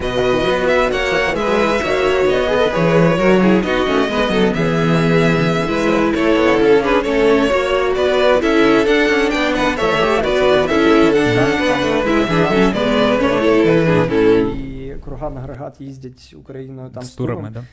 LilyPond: <<
  \new Staff \with { instrumentName = "violin" } { \time 4/4 \tempo 4 = 132 dis''4. e''8 fis''4 e''4~ | e''4 dis''4 cis''2 | dis''2 e''2~ | e''4. cis''4 a'8 b'8 cis''8~ |
cis''4. d''4 e''4 fis''8~ | fis''8 g''8 fis''8 e''4 d''4 e''8~ | e''8 fis''2 e''4. | d''4 cis''4 b'4 a'4 | }
  \new Staff \with { instrumentName = "violin" } { \time 4/4 b'2 cis''4 b'4 | cis''4. b'4. ais'8 gis'8 | fis'4 b'8 a'8 gis'2~ | gis'8 b'4 a'4. gis'8 a'8~ |
a'8 cis''4 b'4 a'4.~ | a'8 d''8 b'8 cis''4 b'4 a'8~ | a'4. b'4. gis'8 a'8 | b'4. a'4 gis'8 e'4 | }
  \new Staff \with { instrumentName = "viola" } { \time 4/4 fis'2. gis'4 | fis'4. gis'16 a'16 gis'4 fis'8 e'8 | dis'8 cis'8 b2.~ | b8 e'2~ e'8 d'8 cis'8~ |
cis'8 fis'2 e'4 d'8~ | d'4. a'8 g'8 fis'4 e'8~ | e'8 d'2 e'8 d'8 cis'8 | b4 cis'16 d'16 e'4 d'8 cis'4 | }
  \new Staff \with { instrumentName = "cello" } { \time 4/4 b,4 b4 ais4 gis4 | ais4 b4 e4 fis4 | b8 a8 gis8 fis8 e2~ | e8 gis4 a8 b8 cis'4 a8~ |
a8 ais4 b4 cis'4 d'8 | cis'8 b4 a4 b4 cis'8~ | cis'8 d'8 cis'8 b8 a8 gis8 e8 fis8 | gis4 a4 e4 a,4 | }
>>